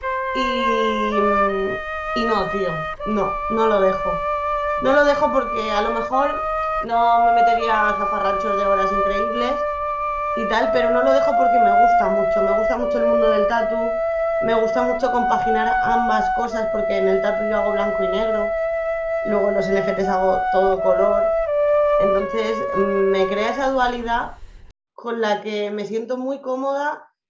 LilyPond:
\new Staff \with { instrumentName = "flute" } { \time 4/4 \tempo 4 = 81 c''4. d''8 dis''2 | d''1~ | d''16 dis''4 f''4 d''4.~ d''16~ | d''2~ d''16 e''4 f''8.~ |
f''16 e''4 d''4 e''4.~ e''16~ | e''16 fis''2 e''4.~ e''16~ | e''2. fis''4 | e''4 d''4 cis''2 | }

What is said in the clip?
Y, y no, tío, no, no lo dejo. No lo dejo porque a lo mejor no me metería a zafarranchos de horas increíbles y tal, pero no lo dejo porque me gusta mucho. Me gusta mucho el mundo del tatu, me gusta mucho compaginar ambas cosas porque en el tatu yo hago blanco y negro luego en los NFTs hago todo color. Entonces me crea esa dualidad con la que me siento muy cómoda